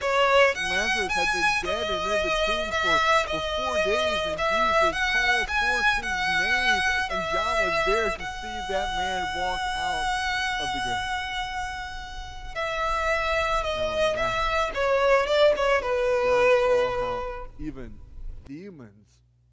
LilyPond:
\new Staff \with { instrumentName = "violin" } { \time 4/4 \tempo 4 = 110 cis''4 fis''4 gis''4 dis''4~ | dis''4 e''4 dis''2 | e''4 fis''4 gis''4 fis''4~ | fis''4 e''2 fis''4~ |
fis''1~ | fis''2. e''4~ | e''4 dis''4 e''4 cis''4 | d''8 cis''8 b'2. | }